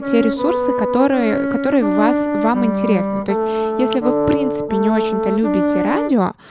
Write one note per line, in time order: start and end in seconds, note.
0.00 0.36 C#4
0.36 1.08 B3
1.10 1.79 C#4
1.79 2.52 D4
2.53 3.26 G3
3.27 3.99 A3
3.99 4.67 D3
4.67 5.40 A3
5.42 6.12 D4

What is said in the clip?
те ресурсы, которые, которые вас, вам интересны. То есть, если вы, в принципе, не очень-то любите радио,